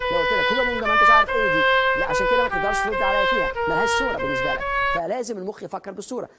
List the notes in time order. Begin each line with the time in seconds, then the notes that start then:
0.00 B4
0.84 D5
1.27 C5
2.08 B4
2.50 G4
2.91 C5
3.55 A#4
4.18 C5
4.59 C#5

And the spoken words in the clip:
لو قلت لك هوجا ما أنتش عارف إيه دي. لا عشان كده ما تقدرش ترد عليا فيها. ملهاش صورة بالنسبة لك. فلازم المخ يفكر بالصورة.